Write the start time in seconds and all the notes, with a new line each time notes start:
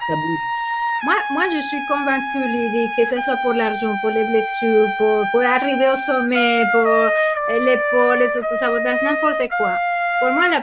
0.00 A#5
1.00 G#5
3.15 G5
6.34 F5
6.84 D#5
7.34 D5
8.41 D#5
9.50 F5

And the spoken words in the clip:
que ça bouge? Moi, moi, je suis convaincue, Lydie, que ce soit pour l'argent, pour les blessures, pour, pour arriver au sommet, pour l'épaule, les autosabotages, n'importe quoi. Pour moi, la